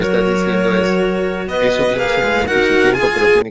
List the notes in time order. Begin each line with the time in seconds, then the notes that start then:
0.00 F#3 F#4 A#4 C#5
1.47 B3 B4 D#5
1.94 A#3 G#4 F5
2.23 G#3
2.46 D#4 F#4 A#4 F#5
2.92 F4 G#4 G#5